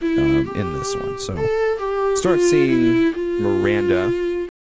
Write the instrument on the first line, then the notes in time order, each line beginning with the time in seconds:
viola
0.01 E4
0.45 G4
1.36 A4
1.78 G4
2.25 F4
2.68 E4
3.14 F4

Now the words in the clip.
um, in this one. So start seeing Miranda